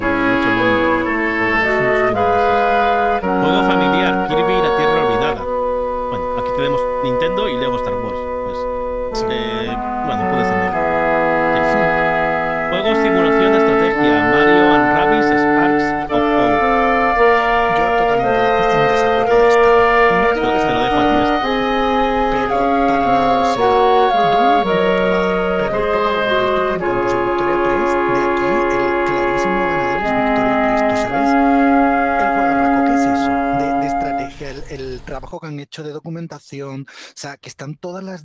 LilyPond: <<
  \new Staff \with { instrumentName = "flute" } { \time 4/4 \tempo 4 = 56 cis''4. dis''8 f''4 fis''4~ | fis''4 dis''2.~ | dis''2 e''2~ | e''4 fis''2 f''4~ |
f''2. fis''4 | gis''4 f''4 fis''8 f''8 dis''4~ | dis''4 cis''2. | dis''4 f''2. | }
  \new Staff \with { instrumentName = "oboe" } { \time 4/4 gis'4 a'4 b'4 ais'4 | cis''4 b'2.~ | b'4. a'8 gis'2 | a'2. d''4~ |
d''4 dis''4 d''4 dis''4~ | dis''4 cis''2. | c''4 gis'2.~ | gis'1 | }
  \new Staff \with { instrumentName = "clarinet" } { \time 4/4 e'4. fis'8 gis'4 cis'4 | fis'1~ | fis'4 b2. | cis'4 d'2 a'4 |
ais'4 c''4 ais'2 | gis'2 fis'8 gis'8 ais'4 | gis'8 fis'8 f'2. | c'4 cis'2. | }
  \new Staff \with { instrumentName = "bassoon" } { \time 4/4 cis'8 b8 a4 gis4 fis4 | ais4 b2.~ | b8 a8 gis8 fis8 e2 | a4 d2 d'8 c'8 |
ais4 a4 ais4 dis'8 d'8 | c'4 cis'8 c'8 ais8 gis8 fis4 | gis4 cis2. | gis4 cis'2 cis4 | }
>>